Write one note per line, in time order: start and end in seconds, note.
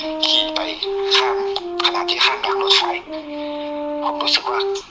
0.00 0.79 D#4
0.82 1.59 G4
1.59 2.20 F4
2.21 2.29 G4
2.29 2.39 G#4
2.43 2.80 G4
2.80 3.00 F4
3.06 3.20 D#4
3.20 4.41 D4
4.43 4.81 G4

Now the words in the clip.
ขี่ไปข้ามขณะที่ข้ามรางรถไฟผมรู้สึกว่า